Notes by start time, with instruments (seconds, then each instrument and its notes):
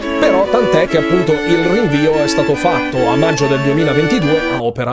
0.00 cello A3, viola C#4, violin E4 C#5
0.43 cello B3, viola F#4, violin B4 D5
0.84 cello C#4, viola E4, violin A4 E5
1.26 cello D4, viola D4, violin F#5
1.91 violin G5
2.11 cello C#4, viola E4, violin A5
2.51 cello B3, viola D4, violin B4 G5
2.93 cello C#4, viola E4, violin A4 A5
3.36 cello A3, viola A4, violin C#5
3.76 cello D4, violin D5 F#5
4.19 cello B3, viola D4, violin G5
4.40 viola E4